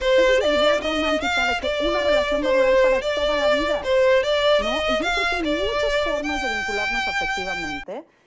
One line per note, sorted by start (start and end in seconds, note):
0.00 0.40 C5
0.40 0.81 D5
0.81 1.21 D#5
1.21 1.61 F5
1.62 2.41 D5
2.41 3.01 C5
3.01 3.82 D5
3.83 4.23 C5
4.23 4.62 D5
4.62 5.02 D#5
5.02 5.42 F5
5.44 6.23 D5
6.23 7.84 G5